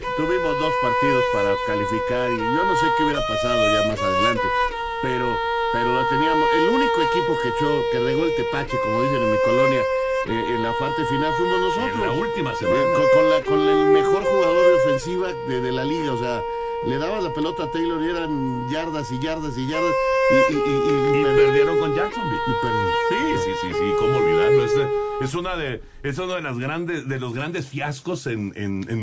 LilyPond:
\new Staff \with { instrumentName = "violin" } { \time 4/4 \tempo 4 = 76 b'2. ais'4 | dis''4 cis''8 b'8 ais'2~ | ais'2. c''4~ | c''4 ais'2. |
c''4 g'4 c''4 ais'4~ | ais'1~ | ais'4 c''4 gis'2 | ais'2 gis'2 | }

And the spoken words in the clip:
Tuvimos dos partidos para calificar y yo no sé qué hubiera pasado ya más adelante, pero pero lo teníamos. El único equipo que echó, que regó el tepache, como dicen en mi colonia, eh, en la parte final fuimos nosotros. En la última semana. Eh, con, la, con el mejor jugador de ofensiva de, de la liga, o sea, le daba la pelota a Taylor y eran yardas y yardas y yardas. Y, y, y, perdieron con Jacksonville. Sí, sí, sí, sí, cómo olvidarlo. Es, es, una de, es uno de, las grandes, de los grandes fiascos en, en, en